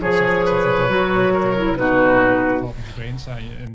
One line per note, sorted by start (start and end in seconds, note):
0.00 0.88 F3
0.00 0.45 G#4
0.00 0.88 G#4
0.00 1.75 C#5
0.45 1.33 B4
0.88 1.76 F#3
0.88 1.54 F#4
1.33 1.77 A#4
1.56 1.76 E4
1.75 2.66 B2
1.75 2.64 D#4
1.75 2.67 F#4
1.75 2.63 B4